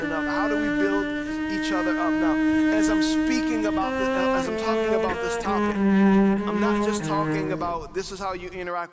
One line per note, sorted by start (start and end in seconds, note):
0.00 1.26 D4
1.26 3.81 D#4
3.81 4.45 C4
4.45 5.09 A3
5.12 5.44 A#3
5.45 5.74 G#3
5.74 6.37 G3
6.37 7.00 G#3
7.00 7.63 D#3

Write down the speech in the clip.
another? How do we build each other up? Now, as I'm speaking about, the, uh, as I'm talking about this topic, I'm not just talking about this is how you interact